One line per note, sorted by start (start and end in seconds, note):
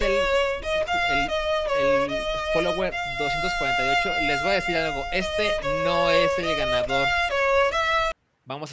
0.00 0.62 C#5
0.62 0.83 D#5
0.87 1.28 F5
1.28 1.67 D#5
1.67 2.08 C#5
2.08 2.91 D#5
2.91 5.19 F5
5.19 5.61 D#5
5.62 6.42 C#5
6.42 6.84 D#5
6.89 7.30 F5
7.30 7.71 C#5
7.71 8.12 E5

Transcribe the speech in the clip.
el, el, follower 248? Les voy a decir algo, este no es el ganador. Vamos